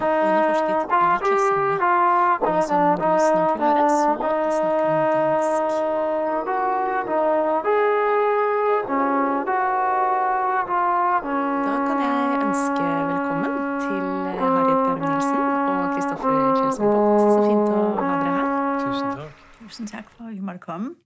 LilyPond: \new Staff \with { instrumentName = "trombone" } { \time 4/4 \tempo 4 = 100 dis'4. f'8 g'4 f'4 | dis'8 d'8 dis'4 d'4 dis'4~ | dis'2~ dis'8. fis'4 dis'16~ | dis'8. gis'2 cis'4 fis'16~ |
fis'4.~ fis'16 f'4 cis'4~ cis'16~ | cis'1 | c'4 cis'2 c'4 | gis2 cis'2 | }